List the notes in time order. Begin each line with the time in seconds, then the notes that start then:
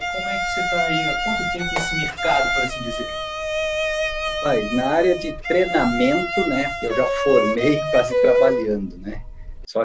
0.00 F5
1.58 F#5
2.17 F5
2.69 D#5
5.44 F5
6.89 C#5
7.57 D#5
8.10 B4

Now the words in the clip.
Como é que você está aí há quanto tempo nesse mercado, por assim dizer? Rapaz, na área de treinamento, né, eu já formei quase trabalhando, né? Só